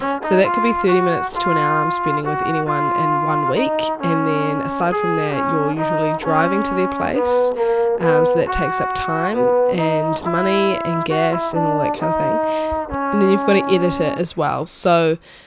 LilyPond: \new Staff \with { instrumentName = "trombone" } { \time 4/4 \tempo 4 = 135 cis'8 dis'8 f'4 fis'4 f'4~ | f'4 fis'4 f'2 | dis'4 cis'2 gis'4 | cis'4 dis'4 cis'2 |
b4 ais4 b4 fis'4~ | fis'4 b4 dis'4 e'4~ | e'4 fis'8 e'8 d'4 dis'4~ | dis'4 cis'2. | }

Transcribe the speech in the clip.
So that could be 30 minutes to an hour I'm spending with anyone in one week. And then aside from that, you're usually driving to their place. Um, so that takes up time and money and gas and all that kind of thing. And then you've got to edit it as well. So